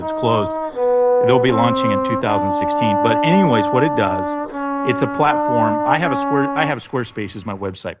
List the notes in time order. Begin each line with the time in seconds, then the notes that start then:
0.00 D#4
0.73 B3
1.49 C4
2.24 D4
4.50 C#4
5.27 D4
6.00 C#4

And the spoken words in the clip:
it's closed. They'll be launching in 2016. But anyways, what it does, it's a platform. I have a square. I have Squarespace as my website